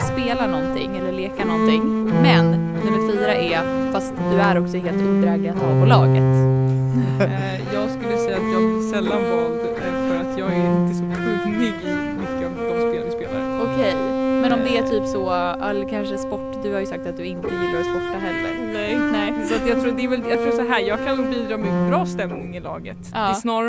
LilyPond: \new Staff \with { instrumentName = "double bass" } { \time 4/4 \tempo 4 = 86 c'2 a4 e4 | a8 b8 c'4 f4 g4 | c2. c'8 ais8 | a4 ais4 c'4 f4 |
f'8 e'8 d'8 c'8 ais4 c'4~ | c'1~ | c'4 f'4 e'4 d'4 | c'4 ais4 c'4 f4 | }